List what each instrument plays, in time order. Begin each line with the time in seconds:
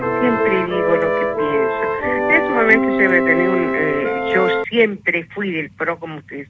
0.00 tuba B3, horn E4, trombone A4, trumpet C5
0.35 tuba A3
0.67 tuba G#3, trombone E4, horn B4, trumpet D5
1.33 tuba A3, horn A4, trumpet C5
1.98 tuba B3, trombone D4, horn G4, trumpet D5
2.68 tuba C4, trombone C4, trumpet E5
4.02 tuba A3, horn A4, trumpet F5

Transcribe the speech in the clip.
siempre digo lo que pienso. En ese momento yo había tenido un, eh, yo siempre fui del PRO, como ustedes